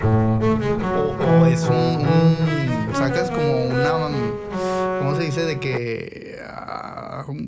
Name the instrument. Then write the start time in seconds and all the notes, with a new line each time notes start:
double bass
0.01 A2
0.41 A3
0.60 G#3
0.81 F#3
1.24 E3
1.65 B2
2.04 E3
2.46 E4
2.67 D#4
2.91 C#4
3.09 B3
3.29 A#3
3.72 B3
4.11 G#3
4.51 F#3